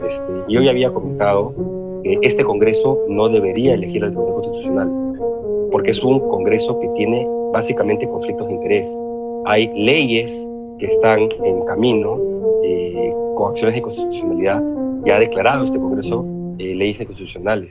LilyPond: \new Staff \with { instrumentName = "tuba" } { \time 4/4 \tempo 4 = 116 cis'4 fis4 cis4 fis4 | gis4 a4 ais4 f4 | ais4 c'4 ais8 gis8 g8 gis8 | ais1~ |
ais1~ | ais4 a4 ais4 a8 g8 | a4 ais2 f'8 e'8 | d'8 c'8 ais4 c'4 f4 | }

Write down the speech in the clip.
Este, yo ya había comentado que este Congreso no debería elegir al Tribunal Constitucional, porque es un Congreso que tiene básicamente conflictos de interés. Hay leyes que están en camino eh, acciones de inconstitucionalidad, ya ha declarado este Congreso eh, leyes inconstitucionales.